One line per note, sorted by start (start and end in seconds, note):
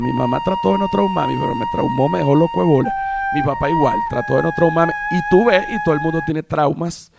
0.00 2.83 A#5
2.83 3.46 G5
3.49 4.09 A#5
4.09 6.30 G#5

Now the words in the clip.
Mi mamá trató de no traumarme, pero me traumó mejor loco de bola. Mi papá igual trató de no traumarme. Y tú ves, y todo el mundo tiene traumas